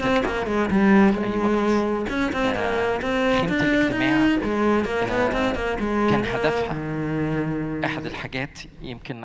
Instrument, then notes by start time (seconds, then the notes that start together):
cello
0.00 C4
0.25 A#3
0.46 G#3
0.70 G3
1.13 G#3
2.09 C#4
2.32 C4
2.54 A#3
3.01 C4
3.48 D4
3.91 D#4
4.43 G#3
4.84 A#3
5.08 B3
5.32 C4
5.54 A#3
5.80 G#3
6.24 A#3
6.70 D#3